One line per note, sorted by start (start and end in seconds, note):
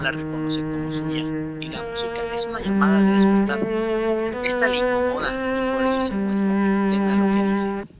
0.00 1.73 D#3
1.73 2.60 A#3
2.64 3.47 G3
3.47 4.32 A3
4.32 5.19 B3
5.25 6.10 C4
6.10 7.83 G3